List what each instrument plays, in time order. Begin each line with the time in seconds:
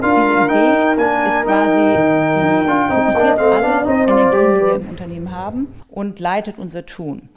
0.00 tuba D4, trombone F4, horn A#4, trumpet F5
0.48 trombone D#4, tuba D#4, trumpet G5
0.97 tuba A#3, trombone D4, trumpet G#5
1.44 trombone D#4, tuba D#4, trumpet G5
1.95 tuba D#3
2.41 tuba D#4
2.64 tuba D4, trombone F4
2.89 tuba C4, trombone D#4, horn D#5
3.14 tuba A#3, trombone D4
3.37 tuba A3, trombone C4, trumpet F5
3.62 tuba B3, trombone D4, horn D5
3.84 tuba C4, trombone D#4, horn C5, trumpet D#5
4.06 trombone F4, trumpet D5
4.31 tuba G3, trombone G4
4.59 horn B4